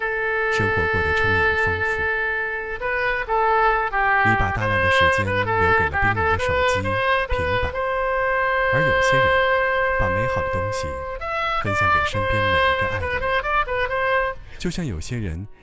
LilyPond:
\new Staff \with { instrumentName = "oboe" } { \time 4/4 \tempo 4 = 134 a'1~ | a'2~ a'16 b'4 a'8.~ | a'8. g'4. c''4. b'16~ | b'16 a'4 g'8 a'8 b'4 c''8.~ |
c''16 b'4 c''2~ c''8.~ | c''1~ | c''4 e''4 d''4 c''4~ | c''4 b'8 c''8 d''8 b'8 c''4 | }